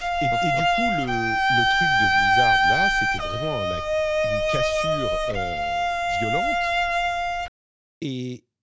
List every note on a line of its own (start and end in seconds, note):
0.00 1.07 F5
1.07 3.19 G5
3.19 5.33 D#5
5.34 7.48 F5